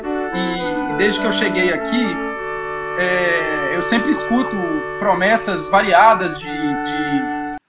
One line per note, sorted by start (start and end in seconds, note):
0.00 0.31 D4
0.00 0.28 F#4
0.00 0.58 A4
0.00 1.15 F#5
0.28 0.58 C4
0.28 0.58 E4
0.58 0.87 B3
0.58 1.75 D4
0.58 1.74 B4
0.87 1.16 A3
1.15 1.74 G3
1.15 2.03 E5
1.74 2.33 A3
1.74 2.33 C#4
1.74 5.82 A4
2.03 6.40 D5
2.33 7.58 D3
2.33 6.42 F#4
5.83 6.40 F#4
6.40 7.58 D4
6.40 7.56 A4
6.40 7.58 F#5